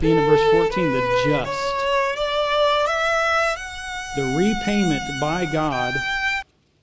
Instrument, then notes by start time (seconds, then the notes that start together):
violin
0.02 A4
0.70 B4
1.44 C#5
2.16 D5
2.86 E5
3.56 F#5
5.71 G5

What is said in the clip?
the end of verse 14, the just. The repayment by God